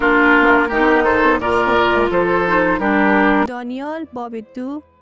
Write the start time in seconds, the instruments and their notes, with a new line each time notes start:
0.00 bassoon A#3, clarinet D4, oboe F4, flute A#4
0.68 bassoon D#3, clarinet D#4, oboe G4
1.04 oboe A4, flute C5
1.38 bassoon A#2, clarinet F4, oboe A#4, flute D5
2.10 bassoon F3, oboe A4, flute C5
2.46 clarinet D#4
2.79 bassoon G3, clarinet D4, oboe G4, flute A#4